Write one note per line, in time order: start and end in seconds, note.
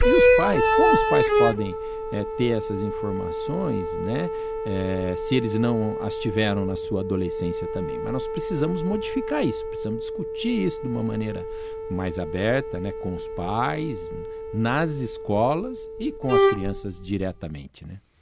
0.01 0.52 B4
0.52 1.28 A4
1.28 1.54 G#4
1.56 16.29 A4
16.29 16.54 G4